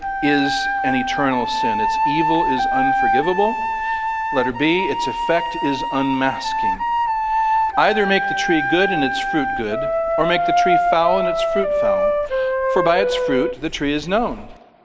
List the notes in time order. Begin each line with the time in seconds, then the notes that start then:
0.00 G5
1.29 A5
2.57 G5
3.21 A5
4.53 A#5
6.43 A5
6.78 A#5
7.07 A5
7.72 G5
9.68 E5
10.32 F5
10.98 E5
11.63 D5
12.29 C5
12.92 B4